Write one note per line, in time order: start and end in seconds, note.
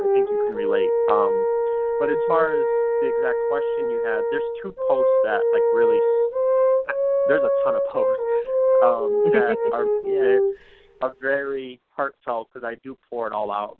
0.00 0.25 G4
0.25 0.51 G#4
0.54 4.75 A#4
4.77 5.29 C5
5.29 6.32 A#4
6.32 6.84 C5
6.86 7.91 C#5
7.93 8.18 C5
8.18 8.44 A#4
8.45 8.97 C5
8.97 9.49 G#4
9.50 9.75 A#4
9.75 10.01 G#4
10.03 10.56 G4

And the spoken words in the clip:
I think you can relate. Um, but as far as the exact question you had, there's two posts that like really. There's a ton of posts um, that are Yeah. are very heartfelt because I do pour it all out.